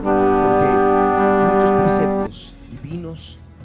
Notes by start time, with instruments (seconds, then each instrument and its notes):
0.00 bassoon G2, clarinet B3, oboe D4, flute G4
1.16 bassoon G3